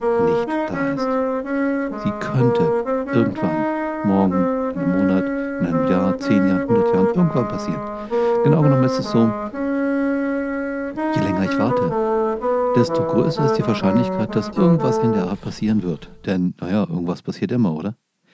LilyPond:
\new Staff \with { instrumentName = "bassoon" } { \time 4/4 \tempo 4 = 126 ais4 dis'8 cis'8 c'4 cis'4 | gis4 ais4 c'8 cis'8 dis'4~ | dis'4 c'4 cis'2 | c'4 cis'4 ais4 gis4~ |
gis4 ais4 c'4 gis4 | cis'2. dis'4 | cis'8 b8 a4 b4 e4 | a8 gis8 fis4 gis8 e8 a4 | }